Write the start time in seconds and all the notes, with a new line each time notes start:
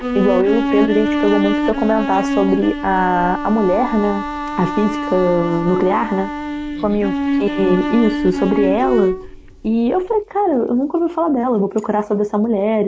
0.00 B3
0.45 C#4
0.88 D4
1.73 C#4
2.62 D4
7.01 C#4
7.46 D4
8.32 C#4
8.79 F#4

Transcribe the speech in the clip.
Igual eu e o Pedro, a gente pegou muito para comentar sobre a, a mulher, né? A física nuclear, né? Comigo que isso, sobre ela. E eu falei, cara, eu nunca ouvi falar dela, eu vou procurar sobre essa mulher